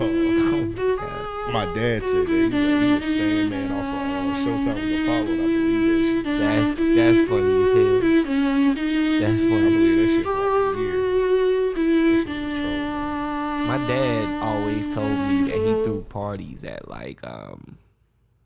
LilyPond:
\new Staff \with { instrumentName = "viola" } { \time 4/4 \tempo 4 = 120 e'4. fis'8 gis'2 | fis'8 e'8 d'4 dis'4 cis'4~ | cis'4. dis'4 e'4.~ | e'8 d'4 e'4 fis'4. |
e'8 cis'4 dis'4 e'4.~ | e'8 g'4 fis'2 e'8~ | e'8 d'2.~ d'8~ | d'2 cis'4 a4 | }